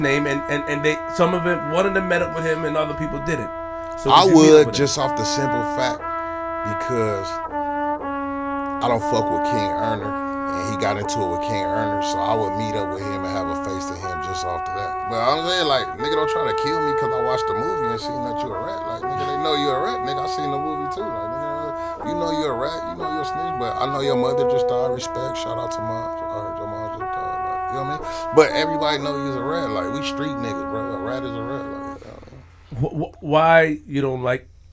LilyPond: \new Staff \with { instrumentName = "trombone" } { \time 4/4 \tempo 4 = 60 e'1~ | e'4 d'4 e'4. d'8 | cis'4 d'4 cis'4 d'4~ | d'4 cis'4 fis'2 |
a'2 d'8 e'8 fis'4~ | fis'4 e'4 d'8 e'8 fis'4 | b4 e'2 fis'4 | e'8 d'8 cis'2. | }